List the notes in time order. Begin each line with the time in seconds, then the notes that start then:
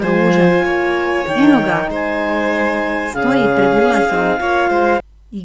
0.00 F3 F4 C5 G#5
0.63 A#3 C#5
1.27 D#3 D#4 G5
1.88 G#3 C5
1.94 G#5
3.13 C#3 C#4 G#4 F5
3.80 C#4
4.08 C4 D#4
4.38 A#3 F4 C#5
4.69 G#3 C5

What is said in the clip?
ružan? Eno ga, stoji pred ulazom i